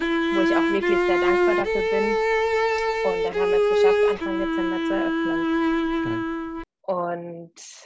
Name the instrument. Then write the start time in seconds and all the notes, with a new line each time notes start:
violin
0.00 E4
0.81 F4
1.64 A4
3.33 G#4
4.20 E4